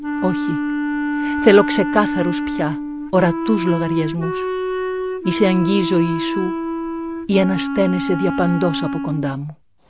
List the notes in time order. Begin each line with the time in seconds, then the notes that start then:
0.00 D4
3.12 E4
4.18 F#4
5.21 E4
7.28 C#4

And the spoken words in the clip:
Όχι. Θέλω ξεκάθαρους πια, ορατούς λογαριασμούς. Είσαι αγγίζω Ιησού ή ανασταίνεσαι διαπαντός από κοντά μου.